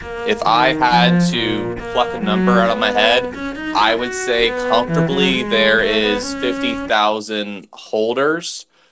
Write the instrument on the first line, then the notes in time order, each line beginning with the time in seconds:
cello
0.01 A#3
0.46 D#3
0.91 F3
1.33 A#2
1.79 A#3
2.21 F#3
2.67 B3
3.34 C#4
3.55 D#4
3.79 E4
3.98 F#4
4.46 B3
4.88 E3
5.10 F#3
5.33 G#3
5.81 A3
6.02 B3
6.22 C#4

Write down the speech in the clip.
If I had to pluck a number out of my head, I would say comfortably there is 50,000 holders